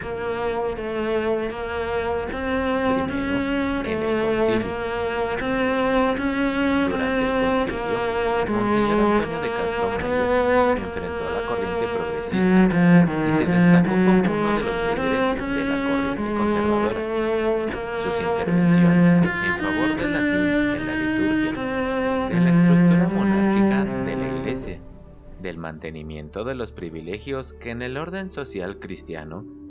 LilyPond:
\new Staff \with { instrumentName = "cello" } { \time 4/4 \tempo 4 = 78 ais4 a4 ais4 c'4 | cis'4 a4 ais4 c'4 | cis'4 c'4 ais4 gis4 | ais4 b4 ais2 |
fis8 f8 dis8 f8 fis8 gis8 ais8 c'8 | cis'4 gis4 a4 ais4 | f4 f'8 dis'8 d'4 dis'4 | c'4 f4 g4 c4 | }